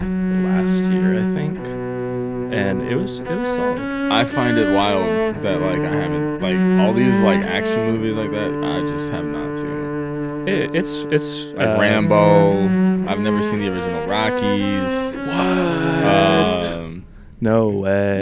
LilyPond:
\new Staff \with { instrumentName = "cello" } { \time 4/4 \tempo 4 = 115 fis2. b,4~ | b,2~ b,16 b4 cis'8.~ | cis'16 d'4 a4 d4.~ d16~ | d16 fis4 g4 a4 d8.~ |
d1~ | d2. e4 | fis4 gis4 ais4 b4 | c'4 cis'4 cis4 gis4 | }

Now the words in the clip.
last year, I think. And it was it was solid. I find it wild that like I haven't like all these like action movies like that. I just have not seen them. It, it's it's Like uh, Rambo. I've never seen the original Rockies. What? Um, no way.